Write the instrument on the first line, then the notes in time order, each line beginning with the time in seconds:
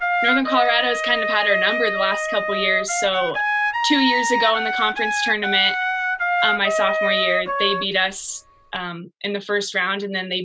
trumpet
0.00 F5
0.44 D#5
2.88 F5
3.12 F#5
3.33 G#5
3.73 A#5
4.53 F#5
4.95 G#5
5.41 F#5
6.18 F5
6.63 D#5
7.45 C#5